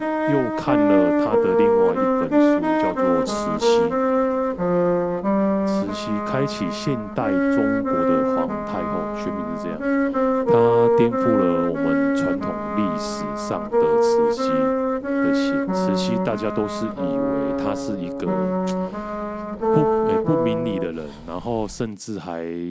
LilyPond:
\new Staff \with { instrumentName = "bassoon" } { \time 4/4 \tempo 4 = 92 dis'4 d'4 ais4 c'8 d'8 | dis'8 c'8 gis8 ais8 c'4 f4 | g4 gis2 cis'4 | c'4 gis2 cis'8 c'8 |
ais4 c'4 cis'4 gis4~ | gis4 ais4 c'4 cis'4 | fis4 gis4 cis2 | fis4 gis4 a4 e4 | }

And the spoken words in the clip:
又看了他的另外一本书，叫做《慈禧》。慈禧开启现代中国的皇太后，全名是这样。她颠覆了我们传统历史上的慈禧。的写慈禧，大家都是以为她是一个不诶、不明理的人，然后甚至还